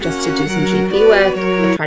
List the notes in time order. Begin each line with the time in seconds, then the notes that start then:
0.00 A#3 C#4 F#4 F#5
0.46 F#3 F#4 A#4
0.90 B3 B4 D5
1.34 F#3 A#4 C#5
1.58 E4